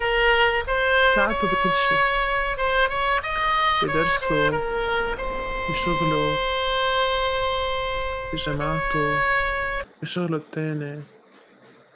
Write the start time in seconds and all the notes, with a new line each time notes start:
0.00 A#4
0.67 C5
1.28 C#5
2.57 C5
2.89 C#5
3.22 D#5
3.87 C#5
4.21 C5
4.51 A#4
5.17 C5
8.59 C#5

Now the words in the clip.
ساعدته بكل شي بدرسه بشغله بجامعته بشغله التاني